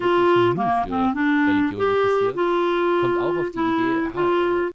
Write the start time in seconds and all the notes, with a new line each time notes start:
0.00 F4
0.56 A#3
0.88 C4
1.14 D4
1.76 G4
2.34 F4
3.53 E4
4.13 F4